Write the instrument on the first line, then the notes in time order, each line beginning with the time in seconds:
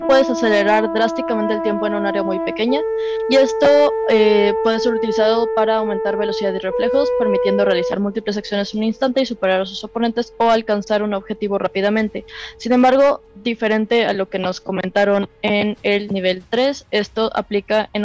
horn
0.00 E4
2.67 A4
6.68 B4
7.99 A4